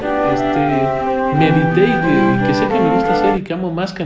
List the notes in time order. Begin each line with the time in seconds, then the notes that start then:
0.00 B3 D4 G4 D5
0.36 E5
0.53 F5
0.66 C4 E5
1.05 C5
1.35 E3 G5
1.70 B3
2.02 G3 E4 C5
2.39 D4 B4
2.69 A3 C4 A4 F5
3.05 B3 D4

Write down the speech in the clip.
este, medité y que, y que sé que me gusta hacer y que amo más que